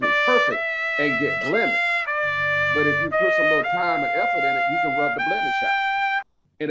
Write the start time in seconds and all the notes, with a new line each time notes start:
0.01 D5
0.51 E5
1.53 F5
2.06 D5
3.11 D#5
3.63 F5
5.18 G5